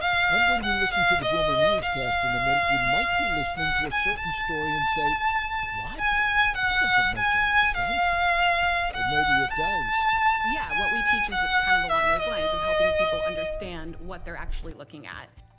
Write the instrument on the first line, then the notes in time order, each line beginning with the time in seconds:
violin
0.00 F5
0.62 F#5
0.91 F5
1.21 D#5
1.82 F5
3.56 F#5
3.90 G#5
4.16 A5
5.98 G#5
6.54 F#5
7.16 G#5
7.74 F5
8.93 F#5
9.50 A5
10.69 G#5
11.31 F#5
11.89 E5
12.18 D#5